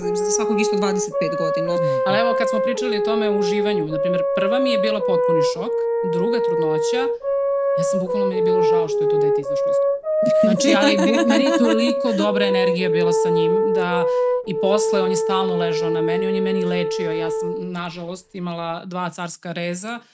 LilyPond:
\new Staff \with { instrumentName = "horn" } { \time 4/4 \tempo 4 = 108 gis'2 cis''4 c''4~ | c''4 gis'2 cis''4~ | cis''4 b'4 ais'2~ | ais'4 cis''4. b'8 a'4 |
gis'4 cis''4 dis''4 cis''4~ | cis''2 b'4 a'4~ | a'4 b'4 a'2~ | a'1 | }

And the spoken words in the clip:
za svakog isto 25 godina. Ali evo kad smo pričali o tome o uživanju, na primjer, prva mi je bila potpuni šok, druga trudnoća, ja sam bukvalno, meni je bilo žao što je to dete izašlo iz stomaka. Znači, ali meni je toliko dobra energija bila sa njim da i posle on je stalno ležao na meni, on je meni lečio. Ja sam, nažalost, imala dva carska reza.